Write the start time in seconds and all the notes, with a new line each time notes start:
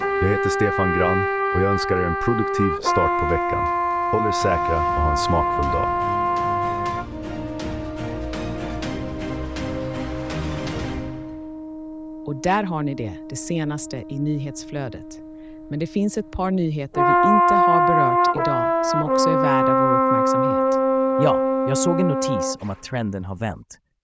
0.00 G4
2.85 F4
7.05 D#4
16.95 F4
18.37 E4
19.06 C4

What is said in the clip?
Jag heter Stefan Grann och jag önskar er en produktiv start på veckan. Håll er säkra och ha en smakfull dag. Och där har ni det, det senaste i nyhetsflödet. Men det finns ett par nyheter vi inte har berört idag som också är värda vår uppmärksamhet. Ja, jag såg en notis om att trenden har vänt.